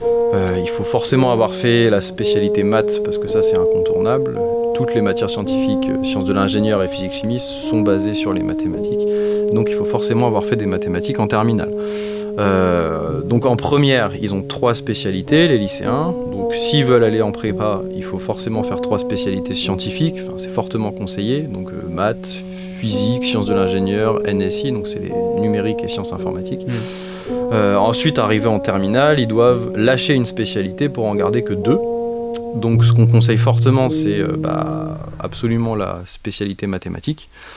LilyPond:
\new Staff \with { instrumentName = "tuba" } { \time 4/4 \tempo 4 = 55 ais4 fis4 gis4 a4 | ais4 c'4 cis'4 dis'4 | gis1 | cis2 cis'8 b8 ais4 |
fis4 b4 fis2~ | fis4 b8 ais8 gis4 ais4 | fis4 b4 cis'4 fis4~ | fis8 gis8 ais4 ais,4 dis4 | }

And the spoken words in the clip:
Euh, il faut forcément avoir fait la spécialité maths parce que ça c'est incontournable. Toutes les matières scientifiques, sciences de l'ingénieur et physique-chimie sont basées sur les mathématiques. Donc il faut forcément avoir fait des mathématiques en terminale. Donc en première, ils ont trois spécialités, les lycéens. Donc s'ils veulent aller en prépa, il faut forcément faire trois spécialités scientifiques. Enfin, c'est fortement conseillé. Donc euh, maths, physique, sciences de l'ingénieur, NSI, donc c'est les numériques et sciences informatiques. Mm. Euh, ensuite, arrivés en terminale, ils doivent lâcher une spécialité pour en garder que deux. Donc ce qu'on conseille fortement, c'est euh, bah, absolument la spécialité mathématique.